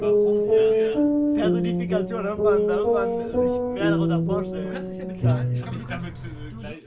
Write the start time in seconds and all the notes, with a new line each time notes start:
0.00 G#3
0.47 A3
0.94 D4
1.42 F3
1.89 F#3
2.37 G#3
2.84 A#3
3.33 B3
3.79 E3
4.26 F#3
5.22 B2